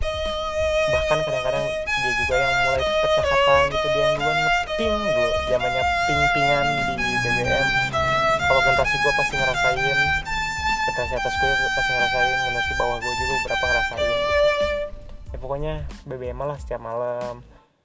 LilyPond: \new Staff \with { instrumentName = "violin" } { \time 4/4 \tempo 4 = 129 dis''1 | gis''4 f''4 dis''4 cis''4 | dis''4 f''4 dis''2 | f''2. gis''4 |
g''4 e''4 f''4 gis''4 | g''8 f''8 g''4 a''2 | g''1 | a''4 g''4 d''2 | }